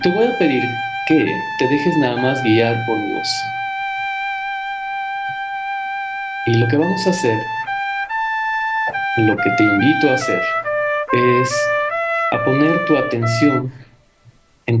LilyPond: \new Staff \with { instrumentName = "trumpet" } { \time 4/4 \tempo 4 = 141 g''2. a''4~ | a''4 g''2.~ | g''1~ | g''1 |
a''2 g''4 a''4~ | a''4 g''4 f''4 g''4 | e''4 d''4 c''4 d''4 | e''4 d''2 e''4 | }